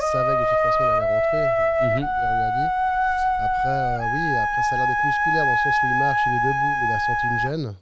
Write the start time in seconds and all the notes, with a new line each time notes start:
0.00 D#5
1.00 E5
2.00 F#5
3.98 G#5